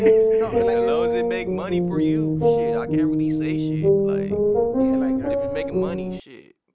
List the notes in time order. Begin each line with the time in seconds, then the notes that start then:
0.00 A3
0.52 A#3
1.45 F#3
1.69 F3
1.91 D#3
2.41 A#3
2.88 D#3
3.82 G3
4.31 G#3
4.54 A#3
4.73 C4
5.23 C#4
5.73 F#3